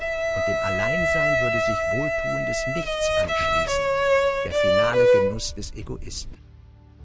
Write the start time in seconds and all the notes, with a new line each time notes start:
0.00 E5
2.85 D#5
3.28 E5
3.67 C#5
4.51 D5
4.92 B4